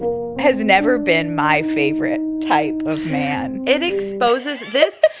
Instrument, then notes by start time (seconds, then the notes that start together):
tuba
0.00 A#3
0.35 C4
0.77 D4
1.54 D#4
3.09 C4
3.87 G3